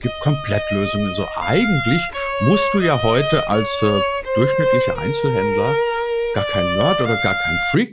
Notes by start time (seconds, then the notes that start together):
0.03 D#5
1.41 F5
2.13 C#5
2.79 D#5
3.52 C#5
4.24 C5
4.95 A#4
6.35 D5
7.05 F5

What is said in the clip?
gibt Komplettlösungen. So eigentlich musst du ja heute als äh, durchschnittlicher Einzelhändler gar kein Nerd oder gar kein Freak